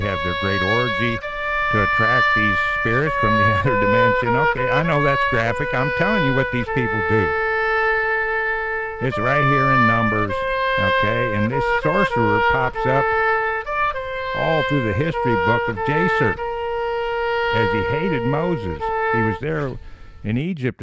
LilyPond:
\new Staff \with { instrumentName = "oboe" } { \time 4/4 \tempo 4 = 99 cis''2 d''2~ | d''4 cis''4 b'4 ais'8 b'8 | cis''4 b'2 a'4~ | a'2. d''4~ |
d''4 c''2 ais'8 c''8 | ais'4 a'4. d''8 c''4~ | c''4 ais'4 a'4 ais'4~ | ais'2. a'4 | }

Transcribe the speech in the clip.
have their great orgy to attract these spirits from the other dimension. Okay, I know that's graphic. I'm telling you what these people do. It's right here in Numbers. Okay, and this sorcerer pops up all through the history book of Jasher as he hated Moses. He was there in Egypt